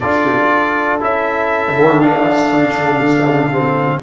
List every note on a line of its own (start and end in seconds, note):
0.00 1.01 D4
0.00 1.00 F4
0.00 3.99 A4
0.00 0.99 D5
1.00 2.00 C#4
1.00 2.00 E4
1.00 2.00 E5
2.00 2.99 D4
2.00 3.51 D4
2.00 4.00 F5
2.99 3.99 D3
3.51 4.00 C4